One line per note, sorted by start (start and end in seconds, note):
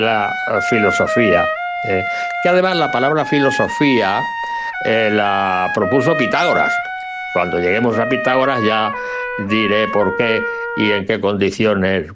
0.00 0.53 F#5
0.54 1.06 F5
1.06 1.55 D#5
1.55 2.60 F5
2.62 3.15 F#5
3.16 3.67 G#5
3.67 4.73 A#5
4.73 5.24 F#5
5.24 5.77 G#5
5.80 6.33 D#5
6.33 6.82 F5
6.82 7.87 F#5
7.90 8.42 D#5
8.42 8.93 C#5
8.93 9.45 B4
9.48 10.00 C#5
10.00 11.05 A#4